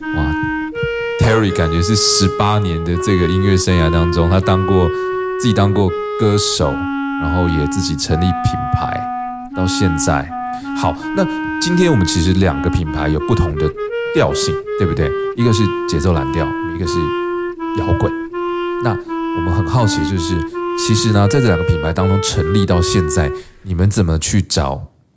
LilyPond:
\new Staff \with { instrumentName = "clarinet" } { \time 4/4 \tempo 4 = 82 dis'4 ais'4 gis'2 | fis'4 f'4 fis'2 | gis'4 cis'2 b4~ | b4 cis'4 b8 cis'8 dis'4~ |
dis'4 cis'8 dis'8 f'8 g'16 gis'16 ais'8 g'8 | gis'8 g'8 f'4 e'4 f'4 | e'4 f'4 e'4 d'8 e'8 | f'4 ais'4 a'8 g'8 fis'4 | }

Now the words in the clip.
哇，Terry 感觉是十八年的这个音乐生涯当中，他当过 自己当过歌手，然后也自己成立品牌，到现在。好，那今天我们其实两个品牌有不同的调性，对不对？一个是节奏蓝调，我们一个是摇滚。那我们很好奇，就是其实呢，在这两个品牌当中成立到现在，你们怎么去找